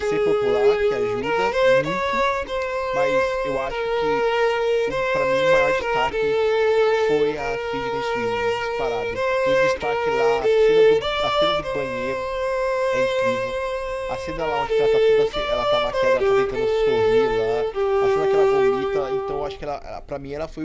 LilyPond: \new Staff \with { instrumentName = "violin" } { \time 4/4 \tempo 4 = 98 gis'2 ais'8 c''8 cis''4 | c''2 ais'2 | c''4. ais'8 a'2 | ais'2. c''4 |
ais'4 a'4 d''4 c''4~ | c''2.~ c''8 ais'8 | a'4 d''4 c''8 g'8 a'4~ | a'4 g'2. | }